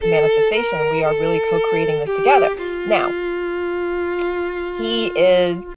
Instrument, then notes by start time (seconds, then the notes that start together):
violin
0.01 A4
0.52 A#4
1.04 A4
2.05 G4
2.58 F4